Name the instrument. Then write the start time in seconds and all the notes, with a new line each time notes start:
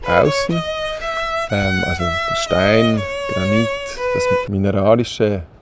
violin
0.03 B4
0.24 C#5
0.50 D#5
1.00 E5
1.49 F#5
1.98 E5
2.47 D#5
2.96 C#5
3.96 B4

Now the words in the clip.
Außen, ähm, also Stein, Granit, das Mineralische